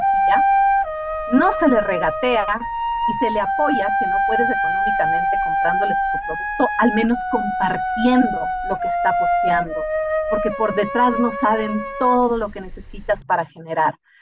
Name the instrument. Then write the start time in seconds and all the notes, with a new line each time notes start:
flute
0.00 G5
0.83 D#5
2.59 A#5
3.42 G5
6.20 G#5
7.10 F#5
8.79 F5
9.65 D#5
10.50 C#5